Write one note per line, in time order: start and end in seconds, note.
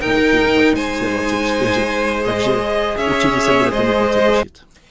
0.00 0.73 D#4
0.00 2.21 D#4
0.00 0.75 A#4
0.00 0.74 G5
0.73 2.95 G#3
0.73 2.97 C5
0.73 2.23 G#5
2.21 4.43 G#4
2.21 2.97 D#5
2.96 3.70 C#4
2.96 3.70 C#5
2.96 3.71 E5
3.70 4.43 G#3
3.70 4.43 C5
3.70 4.43 D#5